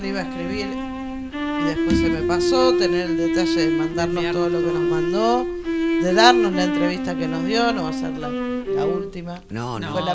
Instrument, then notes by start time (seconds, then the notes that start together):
viola
0.00 C4
1.32 D4
1.75 E4
2.18 F4
3.04 E4
3.90 F4
5.64 E4
6.08 F4
6.51 D4
6.92 C4
8.20 B3
8.65 G3